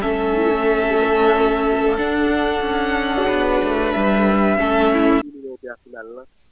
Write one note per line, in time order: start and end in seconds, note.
0.00 1.98 A3
0.00 1.96 C#4
0.00 3.25 A4
0.00 1.96 E5
1.97 4.58 D4
1.97 2.61 D4
1.97 3.92 F#5
2.61 3.26 C#4
3.25 3.61 B3
3.25 4.56 B4
3.62 3.95 A3
3.92 4.58 G3
3.92 5.21 E5
4.58 5.21 A3
4.58 5.21 C#4
4.58 4.91 A4
4.93 5.21 E4